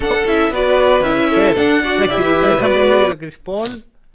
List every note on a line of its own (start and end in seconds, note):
0.00 0.24 D4
0.00 0.25 D4
0.00 0.52 A4
0.00 0.27 F#5
0.26 0.50 C#4
0.26 0.53 E4
0.26 0.53 E5
0.50 1.01 B3
0.50 1.04 F#4
0.50 1.30 B4
0.50 1.03 D5
1.01 1.53 C#4
1.01 1.56 E4
1.01 1.55 E5
1.30 1.82 A4
1.56 1.82 D4
1.56 2.08 D4
1.56 2.08 F#5
1.83 2.09 F#4
1.83 2.22 D5
2.08 2.58 E4
2.08 2.58 G4
2.08 2.62 E5
2.22 3.12 B4
2.58 3.10 B3
2.58 3.11 F#4
2.58 3.12 D5